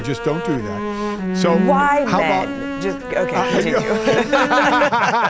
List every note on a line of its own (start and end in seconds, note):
0.00 0.59 A#3
0.59 1.18 G#3
1.18 1.79 F#3
1.83 3.01 C#4
3.01 3.62 B3
3.65 4.26 A3
4.26 4.87 D4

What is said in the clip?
Just don't do that. So why how men? About, Just okay, uh, continue.